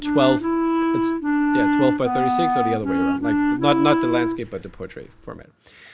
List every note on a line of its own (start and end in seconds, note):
0.00 0.40 D4
0.40 1.19 E4
1.19 1.99 D4
2.00 2.80 B3
2.80 3.19 C#4
3.19 3.57 D4
3.57 4.37 E4